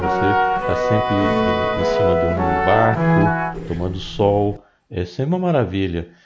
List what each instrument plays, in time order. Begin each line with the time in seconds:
0.00 double bass F#3, trombone F#4, oboe A#4, flute F#5
0.59 double bass B3, oboe B4, flute D#5
1.19 double bass A3
1.77 double bass G#3, trombone B3, flute E5
2.35 double bass F#3, trombone C#4, oboe A4, flute F#5
2.68 trombone D#4
2.95 double bass E3, trombone E4, oboe G#4, flute G#5
3.24 oboe F#4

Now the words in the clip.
Você está sempre em cima de um barco, tomando sol, é sempre uma maravilha,